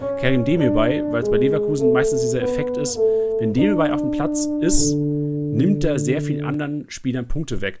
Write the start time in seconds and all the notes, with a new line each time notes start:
0.00 C#4
0.59 D4
1.20 G#3
1.78 A3
2.39 B3
2.95 A3
3.58 D4
4.78 D3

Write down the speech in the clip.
Karim Demirbay, weil es bei Leverkusen meistens dieser Effekt ist, wenn Demirbay auf dem Platz ist, nimmt er sehr viel anderen Spielern Punkte weg.